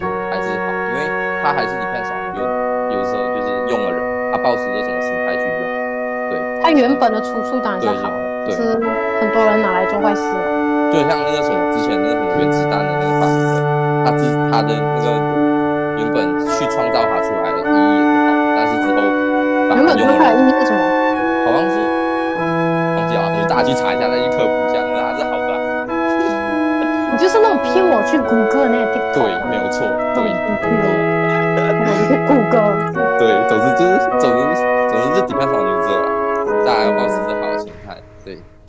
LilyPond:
<<
  \new Staff \with { instrumentName = "trumpet" } { \time 4/4 \tempo 4 = 51 cis''2 dis''2~ | dis''2.~ dis''8 e''8~ | e''8 fis''2.~ fis''8~ | fis''2 e''4 fis''4~ |
fis''4 a''4 gis''2 | fis''2 gis''2 | fis''4. e''2~ e''8 | fis''4 dis''4 cis''4 b'4 | }
  \new Staff \with { instrumentName = "horn" } { \time 4/4 ais'2 b'2~ | b'2.~ b'8 a'8~ | a'1~ | a'1 |
b'4 c''4 b'2~ | b'2. cis''4~ | cis''4 b'2. | cis''4 b'4 gis'2 | }
  \new Staff \with { instrumentName = "trombone" } { \time 4/4 fis'1~ | fis'2.~ fis'8 e'8~ | e'8 d'2.~ d'8~ | d'2 e'4 d'4 |
fis'2. e'4 | dis'2 e'2~ | e'4 dis'4 gis'2 | fis'2 e'4 dis'4 | }
  \new Staff \with { instrumentName = "tuba" } { \time 4/4 fis2 b2~ | b2.~ b8 cis'8~ | cis'8 d'2 d4.~ | d4 d'4 cis'4 d'4~ |
d'4 dis'4 e'4 e4 | b2 e'8 dis'8 cis'8 b8 | a4 b4 e2 | ais4 b4 cis'4 gis4 | }
>>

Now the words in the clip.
还是好，因为它还是 depends on you，有时候就是用的人，他抱持着什么心态去用。对，它原本的出处当然是好的，就是很多人拿来做坏事了。就像那个什么之前那个什么原子弹的那个发明人，他之他的那个原本去创造它出来的意义也是好的，但是之后。原本出来意义是什么？好像是忘记啊，等大家去查一下，再去科普一下，总之还是好的啦。嗯、你就是那种骗我去谷歌那个 TikTok，对，没有错，对，真的，我去谷歌，对，总之就是，总之，总之就 depends on user 啦，大家要保持着好的心态，对。